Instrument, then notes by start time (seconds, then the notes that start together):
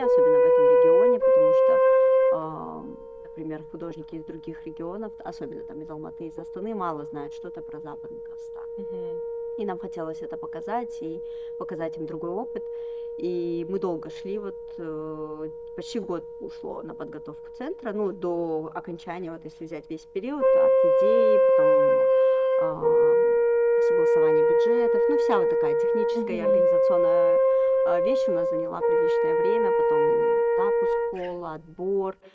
horn
0.00 B4
1.21 C5
2.41 A#4
20.38 C5
22.81 A#4
26.41 C5
28.79 A#4